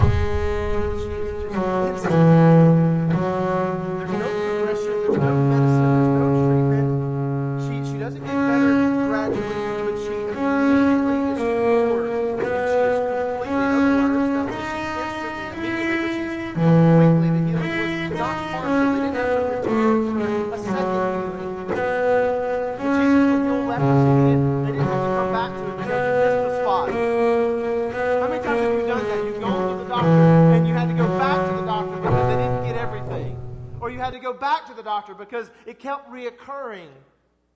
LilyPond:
\new Staff \with { instrumentName = "double bass" } { \time 4/4 \tempo 4 = 58 gis4. fis8 e4 fis4 | gis4 cis2. | cis'4 gis4 cis'4 ais4 | b4 cis'4 dis'4 e'4 |
e4 e'8 dis'8 cis'8 b8 a8 gis8 | fis4 b4 cis'4 cis4 | fis4 b4 ais4 b8 ais8 | gis8 fis8 e4 fis4 b,4 | }